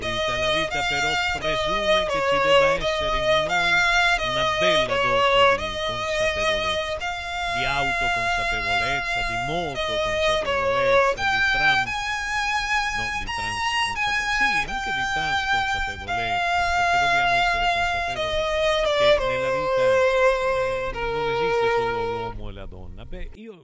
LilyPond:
\new Staff \with { instrumentName = "violin" } { \time 4/4 \tempo 4 = 86 dis''4 f''4 dis''4 cis''4 | dis''4 f''4 dis''4 cis''4 | dis''2 f''2~ | f''2 dis''4 cis''4 |
g''4 gis''2 ais''4 | gis''4 g''2 f''4~ | f''2 dis''4 d''8 c''8~ | c''2 ais'2 | }